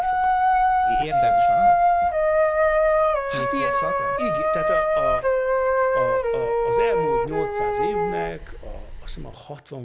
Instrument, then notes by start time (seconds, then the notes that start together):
flute
0.00 F#5
1.10 F5
2.11 D#5
3.14 C#5
4.18 D#5
5.22 C5
6.23 A#4
7.30 G#4